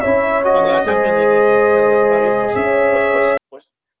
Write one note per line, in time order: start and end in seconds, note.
0.00 0.84 C#4
0.00 0.44 E4
0.00 0.85 C#5
0.00 0.42 E5
0.44 0.86 F#4
0.44 2.54 D#5
0.84 2.53 G#3
0.84 3.37 G#4
0.84 2.55 C5
2.54 3.37 C#4
2.54 3.37 C#5
2.54 3.37 E5